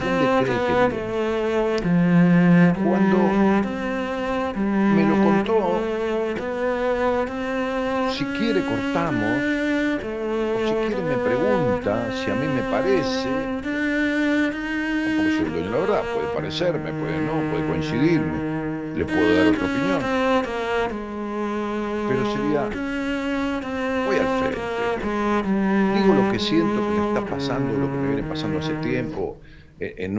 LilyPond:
\new Staff \with { instrumentName = "cello" } { \time 4/4 \tempo 4 = 66 c'8 b8 a4 f4 g4 | c'4 g4 a4 b4 | c'4 cis'4 d'4 a4 | b4 c'2 d'4 |
dis'4 ais4 dis2~ | dis4 dis'8 cis'8 c'8 ais8 gis4~ | gis4 cis'4 c'4 ais8 gis8 | g4 gis4 cis4 dis4 | }